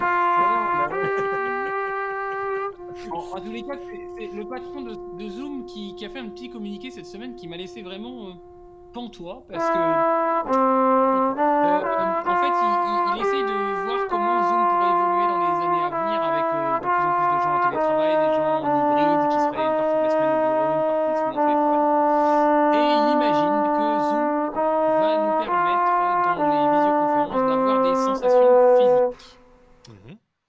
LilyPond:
\new Staff \with { instrumentName = "trombone" } { \time 4/4 \tempo 4 = 66 f'4 g'2 f'4~ | f'1~ | f'2~ f'8 e'4 c'8~ | c'8 d'8 e'8 f'4 g'4 f'8~ |
f'4. e'4 f'4 dis'8~ | dis'8 d'4 dis'2 d'8~ | d'2. dis'4 | f'4 d'4 c'4 b4 | }